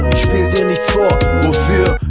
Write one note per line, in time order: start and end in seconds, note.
0.00 0.25 B3
0.00 0.50 D#4
0.00 0.51 F#4
0.00 1.01 D#5
0.27 0.50 A#3
0.50 0.98 G#3
0.50 1.50 G#4
0.50 1.48 B4
0.98 1.23 C#4
0.98 1.51 F5
1.28 1.49 C4
1.48 1.97 A#3
1.48 1.97 C#4
1.48 1.97 A#4
1.48 1.97 F#5